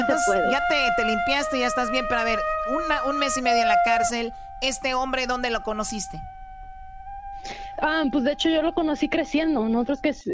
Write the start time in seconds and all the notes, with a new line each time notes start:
0.00 F5
1.37 D#5
3.42 F5
4.08 G5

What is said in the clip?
Entonces ya te, te limpiaste, ya estás bien, pero a ver, una, un mes y medio en la cárcel, ¿este hombre dónde lo conociste? Ah, pues de hecho yo lo conocí creciendo. Nosotros que